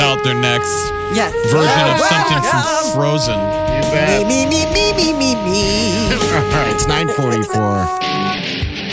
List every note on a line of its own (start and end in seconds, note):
0.00 1.31 G#4
1.31 1.74 A#4
1.74 2.18 D#4
2.19 2.62 F4
2.62 6.15 D#4
6.18 7.48 G#4
7.48 8.36 F#4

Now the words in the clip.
out their next Yes. version of something from Frozen. you bet. Me, me, me, me, me, me, me. All right, it's nine forty four.